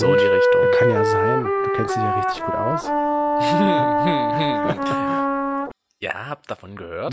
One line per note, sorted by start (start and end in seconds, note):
0.00 0.94 B4
0.94 1.42 A4
1.43 1.88 G4
1.88 2.35 F#4
2.35 2.83 E4
2.85 4.75 D4
4.75 5.70 C#4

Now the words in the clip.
So in die Richtung. Kann ja sein. Du kennst dich ja richtig gut aus. Ja, hab davon gehört.